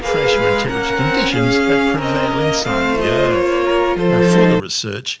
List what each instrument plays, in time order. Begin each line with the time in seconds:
0.00 cello A#3, viola G#4, violin B4 F5
0.35 cello G#3
0.66 cello A#3, viola C#4, violin A#4 F#5
0.97 cello C4
1.31 cello C#4, violin G#4 F5
1.97 cello C4, violin A#4 D#5
2.33 cello A#3
2.64 cello A3, viola C4, violin C5 F5
2.98 viola F4, violin D#5
3.30 cello A#3, violin C#5
3.64 violin A#4
3.95 cello F3, violin A4 C5
4.29 viola D#4